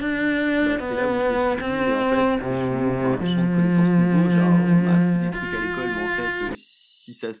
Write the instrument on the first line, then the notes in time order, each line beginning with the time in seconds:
cello
0.00 D4
0.79 B3
1.60 C4
2.41 C3
3.19 F3
5.32 F4